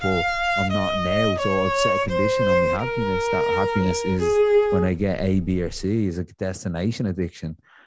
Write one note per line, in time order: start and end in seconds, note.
0.00 0.69 F5
0.69 1.38 D#5
1.38 2.07 C#5
2.08 2.78 C5
2.78 4.18 A#4
4.18 4.88 G#4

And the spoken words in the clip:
But I'm not now, so I've set a condition on my happiness. That happiness yeah. is when I get A, B, or C, is a destination addiction.